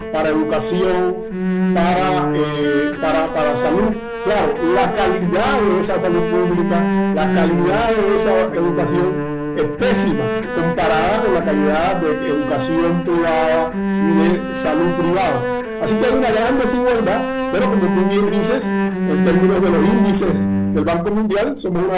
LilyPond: \new Staff \with { instrumentName = "cello" } { \time 4/4 \tempo 4 = 92 a2 fis4 d4 | d'8 cis'8 b4 ais4 b8 a8 | gis4 a4 g4 fis8 d8 | a4 d2 g8 a8 |
b8 a8 b8 g8 c'2 | b4 g4 c'4~ c'16 b8. | a4 b4 c'4 g4 | a8 g8 fis4 g4 g,4 | }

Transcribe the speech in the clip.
para educación, para, eh, para, para salud. Claro, la calidad de esa salud pública, la calidad de esa educación es pésima comparada con la calidad de educación privada y de salud privada. Así que hay una gran desigualdad, pero como tú bien dices, en términos de los índices del Banco Mundial, somos una